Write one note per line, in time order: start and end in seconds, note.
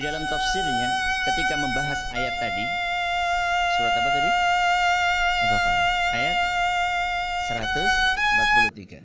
0.00 2.14 F#5
2.14 7.60 F5
7.62 8.17 F#5
8.17 8.69 G#5